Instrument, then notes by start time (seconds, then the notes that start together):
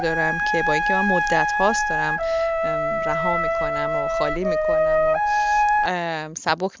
flute
0.00 G#5
2.18 E5
4.41 D#5
5.14 G#5